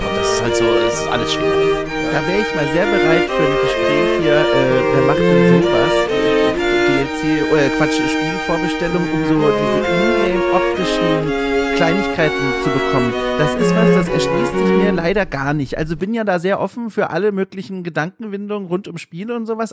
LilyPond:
<<
  \new Staff \with { instrumentName = "violin" } { \time 4/4 \tempo 4 = 128 dis''4 d''4 dis''2 | g''2 f''4 dis''4~ | dis''4 d''4 c''2 | d''4 dis''4 f''4 g''4~ |
g''1 | dis''4 f''4 cis''4 dis''4 | f''2 fis''4 e''4 | dis''4 cis''4 b'4 ais'4 | }
  \new Staff \with { instrumentName = "violin" } { \time 4/4 ais'2. g'4 | ais'2. c''4~ | c''4 ais'2 a'4 | ais'4 a'4 ais'2~ |
ais'1 | c''2 ais'4 gis'4~ | gis'2 fis'2~ | fis'4 gis'4 fis'8 f'8 fis'4 | }
  \new Staff \with { instrumentName = "viola" } { \time 4/4 g'4 f'4 g'2 | dis'2 f'4 g'4 | f'2 g'4 f'4~ | f'4 dis'4 f'4 dis'4~ |
dis'1 | gis'8 fis'8 f'2 dis'4 | cis'1 | b4 gis4 cis'2 | }
  \new Staff \with { instrumentName = "cello" } { \time 4/4 g8 a8 ais4 dis2~ | dis4 dis'4 d'4 c'8 ais8 | a4 ais4 dis4 f4 | ais4 c'4 d'4 dis'4~ |
dis'2. dis4 | gis4 a4 ais4 c'4 | cis'2 ais2 | b4 f4 cis4 fis4 | }
>>